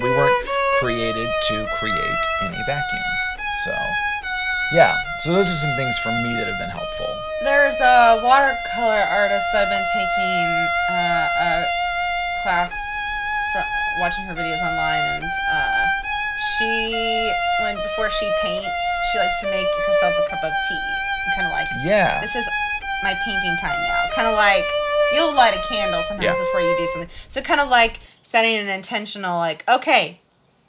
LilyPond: \new Staff \with { instrumentName = "violin" } { \time 4/4 \tempo 4 = 71 b'8 cis''8 dis''4 e''4 fis''4 | gis''4 fis''4 f''2 | dis''2 f''2~ | f''2. gis''4~ |
gis''4 f''4 g''4 gis''4 | f''4 dis''4 f''4 d''4 | g''2 gis''4 g''4 | f''8 dis''8 d''4 dis''4 c''4 | }